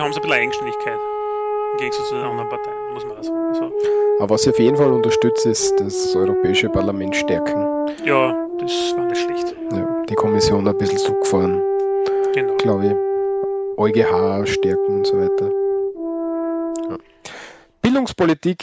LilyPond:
\new Staff \with { instrumentName = "horn" } { \time 4/4 \tempo 4 = 113 gis'1~ | gis'2 e'4 gis'4 | a'2~ a'8 g'8 fis'4~ | fis'8 e'8 d'2 e'4 |
f'2 e'4 a'4 | g'1~ | g'2 a'4 g'4~ | g'2 e'2 | }